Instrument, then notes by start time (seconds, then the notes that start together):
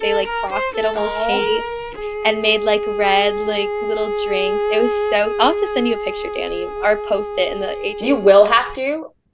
violin
0.00 A4
0.24 A#4
0.50 C5
0.73 A4
0.96 A#4
1.95 G#4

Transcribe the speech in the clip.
They like frosted a whole Aww. cake and made like red like little drinks. It was so I'll have to send you a picture, Dani, or post it in the H. You will have to.